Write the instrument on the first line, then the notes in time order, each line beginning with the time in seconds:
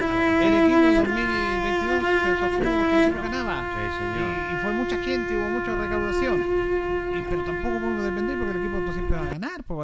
cello
0.00 E4
1.05 F4
2.64 E4
3.10 F4